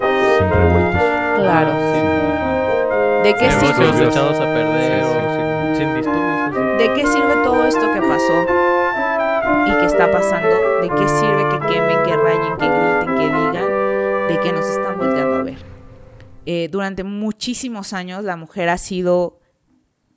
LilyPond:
<<
  \new Staff \with { instrumentName = "trumpet" } { \time 4/4 \tempo 4 = 124 dis''4 f''2 g''4~ | g''2 f''2 | g''1~ | g''8 gis''4 dis''4 f''4 g''8 |
gis''8 ais''4 a''4. g''8 f''8~ | f''8 e''2 d''4. | e''4 c''4 f''4 e''4 | d''2. e''4 | }
  \new Staff \with { instrumentName = "horn" } { \time 4/4 g'4 c''8 gis'8 ais'2~ | ais'4 c''2 ais'4~ | ais'1~ | ais'4. c''4 ais'4.~ |
ais'8 c''2 e''4. | d''4. cis''4 a'4. | b'4 a'4 gis'4 g'8 a'8 | b'2. c''4 | }
  \new Staff \with { instrumentName = "trombone" } { \time 4/4 dis'2 d'4 dis'4~ | dis'2. d'4 | dis'1~ | dis'8 f'4 g'4 f'4 dis'8 |
f'8 g'4 f'4 e'4 f'8 | a'8 ais'8 e'8 a'8 g'8 f'4. | e'2 d'4 e'8 f'8 | g'1 | }
  \new Staff \with { instrumentName = "tuba" } { \time 4/4 c'8 ais8 gis8 f8 ais4 dis4 | dis'8 d'8 c'8 ais8 gis4 ais4 | dis2.~ dis8 dis'8~ | dis'8 d'4 c'4 d'4 dis'8~ |
dis'8 e'4 f'4 cis'4 d'8~ | d'8 g4 a4 d4. | gis4 a4 b4 c'4 | g2. c'4 | }
>>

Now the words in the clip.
Sin revueltos. Claro. Ajá, sin Sin- ajá. ¿De qué Sí, sirve? negocios echados a perder Sí, o sí. sin, sin disturbios así. ¿De qué sirve todo esto que pasó y que está pasando? ¿De qué sirve que quemen, que rayen, que griten, que digan? De que nos están volteando a ver. Eh, durante muchísimos años la mujer ha sido